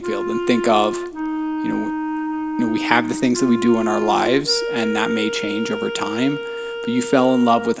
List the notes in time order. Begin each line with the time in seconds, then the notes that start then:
0.00 F4
1.11 D#4
3.32 F4
4.43 A#4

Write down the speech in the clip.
field and think of, you know, you know, we have the things that we do in our lives, and that may change over time. But you fell in love with